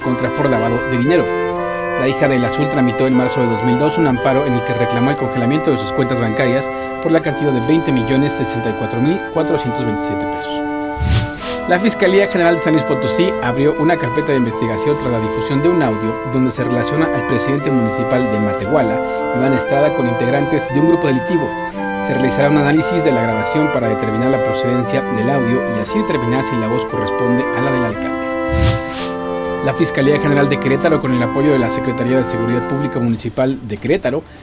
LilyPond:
<<
  \new Staff \with { instrumentName = "trumpet" } { \time 4/4 \tempo 4 = 58 c''4. d''8 e''4 fis''4 | g''4 e''2 g''4~ | g''4 fis''2 e''4~ | e''4 b'4 c''2 |
d''4 e''4 f''4 g''4 | a''4 g''4 f''4 e''4 | d''4 c''4 d''4 e''4 | d''2 c''4 a'4 | }
  \new Staff \with { instrumentName = "violin" } { \time 4/4 g'4 a'8 b'8 c''2 | d''4 c''2 a'4~ | a'2. b'4 | c''4 b'4 a'2 |
b'4 c''2.~ | c''4 b'4 c''8 d''8 c''4 | b'4 a'4 g'8 f'8 e'4 | a'4 g'8 f'8 e'4 f'4 | }
  \new Staff \with { instrumentName = "saxophone" } { \time 4/4 e'4 f'4 g'4 a'4 | g'2. e'4~ | e'4 d'2 b4 | a4 e'2. |
f'4 g'4 c'8 d'8 e'4 | f'8 e'8 d'4 a'4 g'4~ | g'8 f'8 e'4 d'4 c'4~ | c'4 b4 c'2 | }
  \new Staff \with { instrumentName = "bassoon" } { \time 4/4 c'4 f4 c'4 b8 a8 | b4 c'2 cis'4~ | cis'4 d'2 gis4 | a4 gis4 a4 e'4 |
d'4 c'4 a4 e4 | f4 g4 a8 b8 c'4 | g4 a4 b4 c'4 | f4 g4 c4 f4 | }
>>